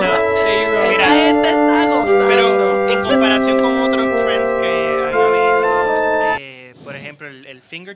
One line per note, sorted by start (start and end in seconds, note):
0.00 1.02 C#4
0.00 1.04 E4
0.00 2.07 A4
0.00 1.02 E5
1.04 2.06 D4
1.04 2.02 D4
1.04 3.07 F5
2.02 3.03 G3
2.02 5.11 G4
2.08 3.08 B4
3.08 4.10 C4
3.08 6.38 C5
3.08 5.12 E5
4.10 5.11 A#3
5.11 6.38 A3
5.11 5.86 F4
5.11 5.62 F5
5.62 6.38 A5
5.86 6.37 D#4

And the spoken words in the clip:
cierto. There you go. Esa Mira, gente está gozando. Pero en comparación con otros trends que han habido, eh, por ejemplo, el, el Finger